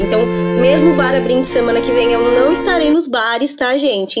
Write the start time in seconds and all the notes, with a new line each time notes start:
0.00 F3 F4 A4 C5
1.46 A#2 C#4 F4 A#4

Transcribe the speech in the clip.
Então, mesmo o bar abrindo semana que vem, eu não estarei nos bares, tá, gente?